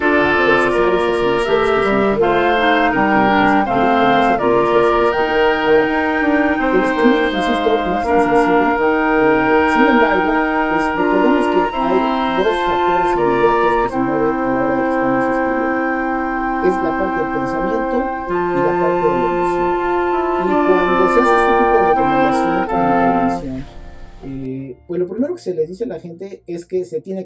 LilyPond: <<
  \new Staff \with { instrumentName = "flute" } { \time 4/4 \tempo 4 = 82 d''2 e''4 f''4 | g''4 f''4 d''4 g''4~ | g''2 f''2 | g''2. ais''4~ |
ais''4 a''4 ais''4 g''4~ | g''1~ | g''4 a''2.~ | a''4 g''2 f''4 | }
  \new Staff \with { instrumentName = "oboe" } { \time 4/4 a'4 ais'2 c''4 | ais'4 c''4 ais'2~ | ais'4 c''2 ais'4~ | ais'1 |
c''2 d''4 c''4~ | c''1~ | c''1 | d''2 c''8 ais'8 a'4 | }
  \new Staff \with { instrumentName = "clarinet" } { \time 4/4 f'2 g'4 f'8 dis'8~ | dis'8 d'8 c'4 f'4 dis'4~ | dis'2. d'4 | dis'2. f'4 |
c'4 f'2 e'4~ | e'1~ | e'4 f'2.~ | f'2 e'4 c'4 | }
  \new Staff \with { instrumentName = "bassoon" } { \time 4/4 d'8 c'8 ais4 a8 g8 a4 | g4 a4 ais4 dis4 | dis'8 d'8 c'8 ais8 gis4 ais4 | dis2 dis'4 d'4 |
e'4 f'4 ais4 c'4~ | c'1~ | c'4 f2 f'8 e'8 | d'8 c'8 ais4 c'4 f4 | }
>>